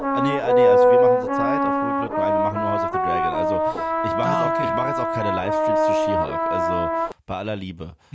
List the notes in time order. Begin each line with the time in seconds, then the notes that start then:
0.00 C#4
0.45 B3
1.26 C#4
2.11 D#4
2.53 E4
2.92 F#4
3.33 D#4
3.76 E4
5.44 D#4
6.28 E4